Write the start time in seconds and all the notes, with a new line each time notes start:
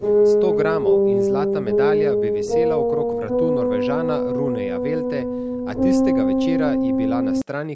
0.01 G#3
0.83 G3
1.64 G#3
2.48 A#3
3.28 B3
5.77 C4